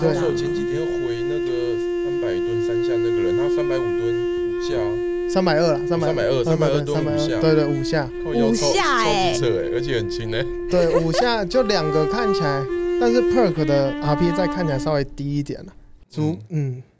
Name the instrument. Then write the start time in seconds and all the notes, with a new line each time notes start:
viola
0.00 F4
6.94 E4
8.08 F4
11.53 G4
12.68 F4
13.56 D#4
13.84 D4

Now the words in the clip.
对这样我前几天回那个三百吨三下那个人，他三百五吨五下啊，三百二了，三百320 320吨五下对对五下，五下超欸级扯哎、而且很轻哎、对五下就两个看起来，但是 Perk 的 RP 再看起来稍微低一点了。足嗯。